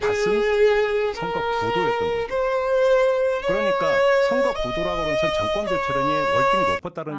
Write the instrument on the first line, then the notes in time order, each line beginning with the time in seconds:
violin
0.01 G#4
1.15 A#4
2.29 C5
3.42 C#5
4.55 D#5
5.66 C#5